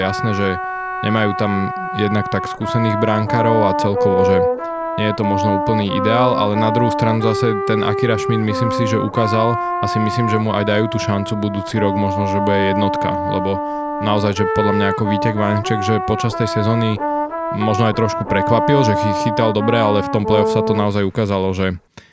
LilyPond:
\new Staff \with { instrumentName = "trombone" } { \time 4/4 \tempo 4 = 92 fis'1 | e'4 d'4 b4 e'4 | d'4 c'4 d'4 g'4~ | g'4 c'4 f'2 |
e'2 d'2~ | d'2 a'4 d'8 e'8 | fis'4 e'4 d'8 e'8 fis'8 e'8 | d'2 cis'4 a4 | }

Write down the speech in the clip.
jasné, že nemajú tam jednak tak skúsených bránkarov a celkovo, že nie je to možno úplný ideál, ale na druhú stranu zase ten Akira Schmidt myslím si, že ukázal a si myslím, že mu aj dajú tú šancu budúci rok možno, že bude jednotka, lebo naozaj, že podľa mňa ako Vítek Vanček, že počas tej sezóny možno aj trošku prekvapil, že chytal dobre, ale v tom playoff sa to naozaj ukázalo, že